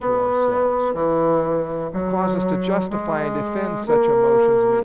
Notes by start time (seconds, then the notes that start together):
0.00 B3
0.94 E3
1.93 F#3
2.90 G#3
3.86 A#3